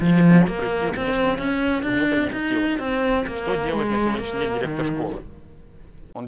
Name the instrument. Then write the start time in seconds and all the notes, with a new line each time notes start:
cello
0.00 F3
0.47 A#3
0.96 C4
1.38 C#4
1.82 D4
2.32 D#4
2.78 C4
3.27 A#3
3.72 G#3
4.18 A#3
4.63 D#3